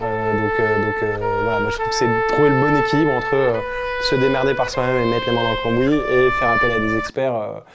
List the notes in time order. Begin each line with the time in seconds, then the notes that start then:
0.00 A4
1.20 A#4
1.78 A4
3.52 B4
4.73 C5
5.91 D5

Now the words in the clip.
Euh, donc, euh, donc euh, voilà, moi je trouve que c'est trouver le bon équilibre entre euh, se démerder par soi-même et mettre les mains dans le cambouis et faire appel à des experts euh,